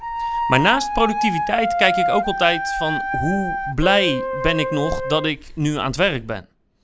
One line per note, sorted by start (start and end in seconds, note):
0.00 0.76 A#5
0.76 1.51 G#5
1.51 2.22 F5
2.22 3.74 G5
3.80 5.32 C5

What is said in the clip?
Maar naast productiviteit kijk ik ook altijd van hoe blij ben ik nog dat ik nu aan het werk ben.